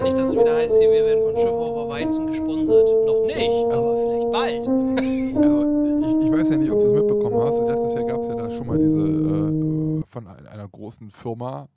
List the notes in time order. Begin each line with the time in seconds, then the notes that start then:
0.00 C4
0.36 A#3
0.68 A3
1.34 A#3
2.00 D#4
2.67 A3
3.35 A#3
4.66 C4
5.35 D4
6.01 D#4
6.68 G#3
7.31 A#3
8.69 D#3